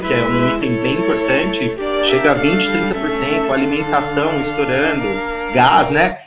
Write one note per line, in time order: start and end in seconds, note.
0.00 0.61 G#3
0.00 1.75 E4
0.00 0.58 B4
0.00 0.60 E5
0.59 1.78 A3
0.59 1.76 A4
0.59 1.77 C#5
1.76 2.36 A#3
1.76 2.92 D4
1.76 2.34 G4
1.76 2.08 D5
2.08 2.34 E5
2.34 2.65 A3
2.34 4.96 A4
2.34 2.93 F5
2.65 2.94 G3
2.92 3.51 A3
2.92 3.50 C#4
2.92 3.51 E5
3.51 4.67 D3
3.51 6.12 D4
3.51 6.12 F5
4.67 4.95 D4
4.95 6.12 A#3
4.95 6.12 A#4